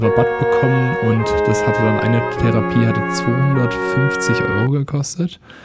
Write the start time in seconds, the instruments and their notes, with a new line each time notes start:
0.01 tuba A#3, trombone A#3, horn F#4, trumpet C#5
1.15 tuba G#3, trombone D#4, horn G#4, trumpet C5
1.77 tuba F#3
2.33 tuba F3, trombone C#4, trumpet C#5
3.52 tuba F#3, horn F#4, trumpet A#4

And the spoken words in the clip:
Rabatt bekommen und das hatte dann eine Therapie, hatte 250 Euro gekostet.